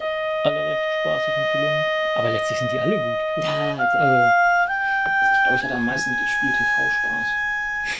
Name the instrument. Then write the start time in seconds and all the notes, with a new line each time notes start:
clarinet
0.00 D#5
3.77 F5
4.67 G5
5.61 G#5